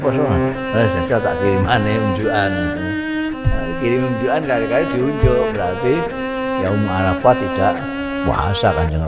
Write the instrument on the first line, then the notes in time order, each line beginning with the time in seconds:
cello
0.01 C3
0.54 C4
1.12 B3
1.64 C4
2.22 D4
2.77 D#4
3.32 C4
4.45 C#4
4.99 A3
5.56 A#3
6.10 C4
6.68 C#4
7.21 C4
7.78 C#4
8.34 A#3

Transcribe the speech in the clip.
poso. Eh jajal tak kirimane unjukan. Nah, kirim unjukan kali-kali diunjuk berarti ya Ummu Arafah tidak puasa Kanjeng